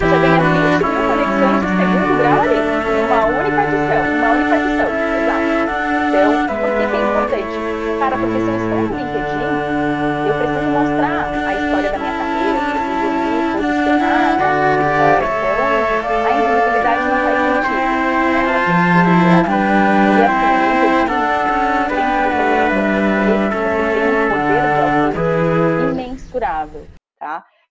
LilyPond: <<
  \new Staff \with { instrumentName = "flute" } { \time 4/4 \tempo 4 = 74 b'4 cis''4 d''4 e''4 | fis''2 e''4 fis''4 | e''8 d''8 cis''2 fis''4~ | fis''2~ fis''8. a''4~ a''16~ |
a''8. fis''2 e''4 f''16~ | f''8. g''2 a''4~ a''16 | g''2 fis''4 g''8 fis''8 | e''2 fis''4 b'4 | }
  \new Staff \with { instrumentName = "trumpet" } { \time 4/4 g'8 fis'8 e'4 fis'4 a'4~ | a'1 | b'4 a'2.~ | a'1~ |
a'4.~ a'16 d''4 cis''4 d''16~ | d''4.~ d''16 c''2~ c''16 | b'4 c''4 a'4 b'4~ | b'4 a'2 gis'4 | }
  \new Staff \with { instrumentName = "cello" } { \time 4/4 e'8 d'8 cis'4 d'4. cis'8 | d'2 e'4 d'4 | b4 e'2 d'4~ | d'2~ d'8. e'8. d'16 e'16~ |
e'8. d'8 e'8 fis'8 g'8 a'4~ a'16~ | a'8. d'4 e'4 f'8. e'8 | d'4 e'4 d'2~ | d'4 cis'4 d'4 e'4 | }
  \new Staff \with { instrumentName = "cello" } { \time 4/4 e4 a8 g8 fis8 d8 a4 | d4 d'4 cis'4 d'4 | gis4 a4 a,4 d4~ | d2 d'8. cis'4~ cis'16~ |
cis'8. d'4 d4 a4~ a16~ | a8. b4 c'4~ c'16 f4 | g4 c'4 d'8 cis'8 b8 a8 | g4 a4 d4 e4 | }
>>